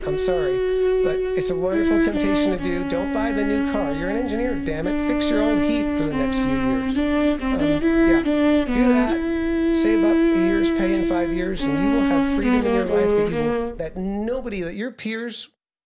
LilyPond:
\new Staff \with { instrumentName = "viola" } { \time 4/4 \tempo 4 = 140 fis'1 | e'4 d'4 cis'2~ | cis'2.~ cis'16 d'8.~ | d'2~ d'16 c'4.~ c'16~ |
c'16 d'4 c'8 d'8 e'4 d'8.~ | d'16 b4 e'2~ e'8.~ | e'2. cis'4~ | cis'4 b8 ais8 gis4 ais4 | }